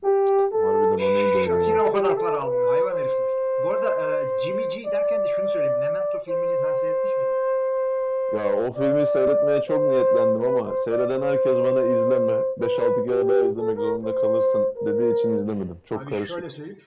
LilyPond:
\new Staff \with { instrumentName = "horn" } { \time 4/4 \tempo 4 = 124 g'4 a'4 b'4 a'4 | g'8 a'8 b'4 c''2~ | c''2 d''2~ | d''4 c''2.~ |
c''2 d''2 | c''4. b'8 c''8 d''8 c''4~ | c''2 b'4 g'4 | a'8 ais'8 c''4. ais'4. | }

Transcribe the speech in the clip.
Harbiden o neydi öyle ya. o kadar para almıyor hayvan herifler. Bu arada e, Jimmy G derken de şunu söyleyeyim. Memento filmini sen seyretmiş miydin? Ya o filmi seyretmeye çok niyetlendim ama seyreden herkes bana izleme. 5-6 kere daha izlemek zorunda kalırsın dediği için izlemedim. Çok Abi karışık şöyle söyleyeyim.